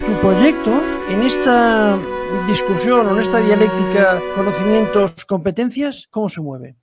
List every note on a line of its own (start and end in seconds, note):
0.00 0.50 B3
0.00 0.50 D4
0.00 2.03 F#4
0.00 3.06 B4
0.50 1.01 C#4
0.50 1.01 E4
1.01 1.50 D4
1.01 1.51 F#4
1.50 2.01 C#4
1.50 1.76 E4
1.76 5.07 F#4
2.03 3.05 B3
2.03 3.03 B4
3.03 4.08 F#3
3.03 4.04 A#4
3.03 4.07 C#5
4.06 5.08 B3
4.06 5.08 B4
4.06 5.08 D5